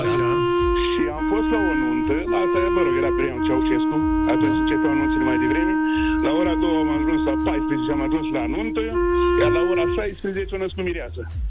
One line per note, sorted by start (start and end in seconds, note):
0.00 1.11 F4
1.13 2.23 D#4
2.23 3.32 F4
3.32 8.87 D#4
8.90 10.02 F4